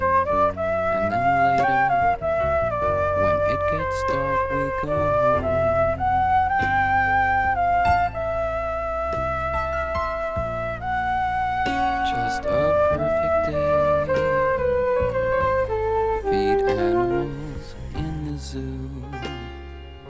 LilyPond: \new Staff \with { instrumentName = "flute" } { \time 4/4 \tempo 4 = 111 c''8 d''8 e''4 f''4 g''8 f''8 | e''4 d''2 c''4~ | c''4 d''4 e''4 fis''4 | g''2 f''4 e''4~ |
e''1 | fis''2. d''4 | e''4 d''4 c''4 b'4 | c''4 a'4 g'4 f'4 | }